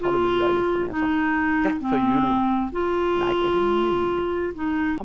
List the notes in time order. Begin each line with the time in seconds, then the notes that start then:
0.00 F4
0.89 D#4
1.80 C4
2.71 F4
4.54 D#4